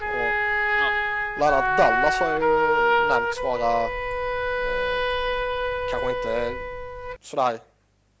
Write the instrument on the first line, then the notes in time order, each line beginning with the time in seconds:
oboe
0.00 G#4
1.45 F#4
2.40 A#4
3.36 B4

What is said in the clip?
Och Ja. bland annat Dallas har ju nämnts vara eh, kanske inte sådär